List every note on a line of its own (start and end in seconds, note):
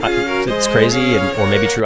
0.00 0.47 C#4
0.00 0.25 F4
0.00 0.26 G#4
0.00 0.44 F5
0.25 0.47 F#4
0.25 0.46 A#4
0.46 0.91 G#3
0.46 1.36 G#4
0.46 0.90 C5
0.46 0.90 D#5
0.90 1.34 C#4
0.90 1.79 C#5
0.90 1.34 F5
1.34 1.79 A#3
1.34 1.80 A#4
1.34 1.80 F#5